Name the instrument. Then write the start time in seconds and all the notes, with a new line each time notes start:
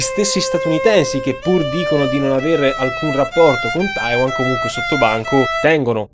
violin
0.00 C5
1.42 D5
2.38 E5
3.31 F5
3.79 G5
4.27 E5
4.72 F5
5.24 E5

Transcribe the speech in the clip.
stessi statunitensi che pur dicono di non avere alcun rapporto con Taiwan, comunque sotto banco tengono